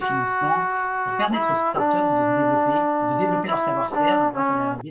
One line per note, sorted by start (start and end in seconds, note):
0.01 1.31 F#4
1.32 1.76 E4
1.78 3.47 D4
3.47 3.90 E4
3.94 4.33 D4
4.33 4.77 C#4